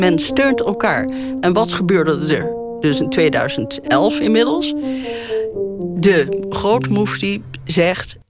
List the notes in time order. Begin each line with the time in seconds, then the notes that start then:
0.00 D4
0.27 C4
0.48 A#3
0.96 C4
1.47 F3
2.40 A#3
2.89 C4
3.34 C#4
3.85 D4
4.81 C4
5.03 A#3
5.28 A3
5.54 G3
5.78 F3
6.26 G3
6.72 C3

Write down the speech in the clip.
Men steunt elkaar. En wat gebeurde er dus in 2011 inmiddels? De grootmoefti zegt...